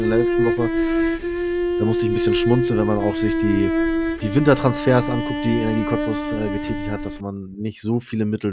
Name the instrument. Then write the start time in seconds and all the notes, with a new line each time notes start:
viola
0.00 F4
0.59 E4
1.21 F4
2.98 E4
4.20 D4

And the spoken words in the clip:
in der letzten Woche. Da musste ich ein bisschen schmunzeln, wenn man auch sich die, die Wintertransfers anguckt, die Energie Cottbus äh, getätigt hat, dass man nicht so viele Mittel